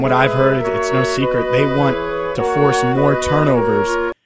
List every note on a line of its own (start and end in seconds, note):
0.00 0.58 G#3
0.00 0.59 G#4
0.00 0.62 B4
0.00 1.19 E5
0.58 1.17 A#3
0.58 1.79 F#4
0.58 1.20 C#5
1.19 1.76 B3
1.19 2.37 B4
1.19 1.77 D#5
1.76 2.35 E3
1.76 2.35 G#4
1.76 2.37 C#5
2.35 2.95 A#3
2.35 3.82 F#4
2.35 2.96 C#5
2.35 2.95 F#5
2.95 3.54 B3
2.95 3.54 B4
2.95 3.54 D#5
3.54 4.12 A#3
3.54 4.12 A#4
3.54 4.12 C#5
3.84 4.12 F4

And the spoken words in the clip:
what I've heard, it, it's no secret, they want to force more turnovers.